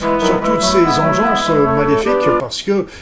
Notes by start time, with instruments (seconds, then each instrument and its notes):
0.00 bassoon E3, clarinet G#3, oboe B3, flute E4
0.20 bassoon D#3, clarinet F#3
0.38 bassoon E3, clarinet G#3, oboe E4, flute B4
0.60 bassoon F#3, clarinet A3
0.81 bassoon G#3, clarinet B3
1.00 bassoon F#3, clarinet A3
1.21 bassoon G#3, clarinet B3
1.41 bassoon E3, clarinet G#3
1.61 clarinet A3, bassoon A3, flute C#5
1.85 clarinet A4
2.03 bassoon B3, oboe D4, clarinet G4, flute D5
2.23 clarinet F4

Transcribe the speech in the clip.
sur toutes ces engences maléfiques parce que